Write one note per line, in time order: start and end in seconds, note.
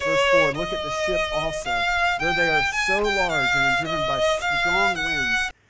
0.00 0.54 C#5
0.54 1.64 D#5
1.64 2.19 F5
2.19 2.72 G5
2.72 3.00 G#5
3.04 3.29 G5
3.29 3.84 F5
3.85 4.40 D#5
4.40 4.95 F5
4.95 5.50 F#5